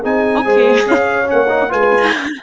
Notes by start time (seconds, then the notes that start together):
0.00 C4 D#4 G#4 G#5
0.44 G#3 G#4 C5
0.85 C#4 C#5 F5
1.25 C#4 F#5
1.32 A#3
1.48 D#4
1.69 G#3 F4 B4 G#5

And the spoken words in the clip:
okay, okay